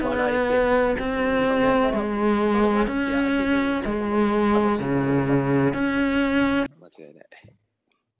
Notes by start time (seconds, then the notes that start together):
0.00 B3
0.99 C4
1.93 G#3
2.87 C#4
3.85 G#3
4.79 C#3
5.73 C#4